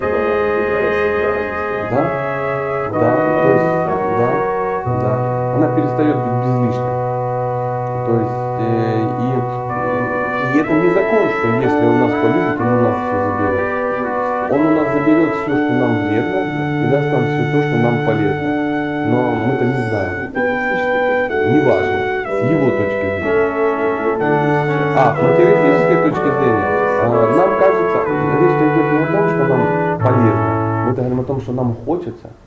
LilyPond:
<<
  \new Staff \with { instrumentName = "trumpet" } { \time 4/4 \tempo 4 = 62 dis''2 e''4 dis''4 | cis''4 dis''2.~ | dis''2 d''4 e''4 | fis''4 d''2 e''4 |
fis''1~ | fis''4 g''4 fis''4 e''4~ | e''4 fis''4 e''4 d''4 | cis''4 b'2 a'4 | }
  \new Staff \with { instrumentName = "horn" } { \time 4/4 c''2 cis''4 b'4 | ais'4 b'2.~ | b'2. a'4~ | a'4 b'2 a'4~ |
a'1~ | a'4 b'4 fis'4 b'4 | a'2 gis'4 a'8 b'8 | cis''8 a'4. gis'4 e'4 | }
  \new Staff \with { instrumentName = "trombone" } { \time 4/4 gis'2. fis'4~ | fis'1~ | fis'2. e'4 | d'8 e'8 fis'4 g'8 fis'8 e'4 |
d'1~ | d'1 | cis'4 d'8 cis'8 b4 fis'4 | e'4 fis'4 e'8 d'8 cis'4 | }
  \new Staff \with { instrumentName = "tuba" } { \time 4/4 gis2 cis4 dis8 e8 | fis4 b,2.~ | b,2 b4 cis'4 | d'4 b2 cis'4 |
d'4 d2 d'4 | cis'4 b4 a4 g4 | a4 d4 e4 fis8 gis8 | a4 d4 e4 a,4 | }
>>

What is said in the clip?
либо она отодвигается, да, если вот Да, да, то есть, там да, висит. да. Где? Она перестает быть безличной. То есть, э, и, и это не закон, что если он нас полюбит, он у нас все заберет. ну. Он у нас заберет все, что нам вредно, Да. и даст нам все то, что нам полезно. Но мы-то не знаем. С материалистической точки зрения. Неважно, с его точки зрения. Нет, я имею в виду сейчас. А, с материалистической точки Да, зрения, мы э, нам кажется, речь идет не о том, что нам полезно. Мы-то говорим о том, что нам хочется.